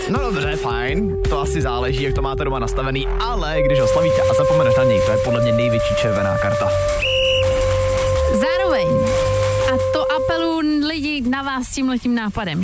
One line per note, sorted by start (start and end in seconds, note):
0.00 3.52 G4
3.52 5.26 C5
5.26 7.02 D5
7.03 10.56 C5